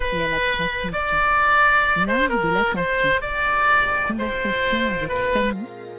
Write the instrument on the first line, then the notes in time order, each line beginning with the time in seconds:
oboe
0.00 B4
0.92 D5
2.07 C5
2.29 A#4
2.76 C5
3.21 D5
4.18 C5
5.08 B4